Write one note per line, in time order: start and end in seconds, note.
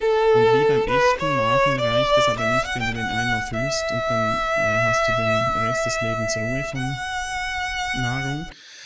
0.00 0.87 A4
0.87 1.16 B4
1.19 1.78 C#5
1.78 2.36 D5
2.37 2.64 E5
2.64 2.79 F#5
2.79 2.94 G5
2.94 3.52 F#5
3.52 6.75 E5
6.75 8.51 F#5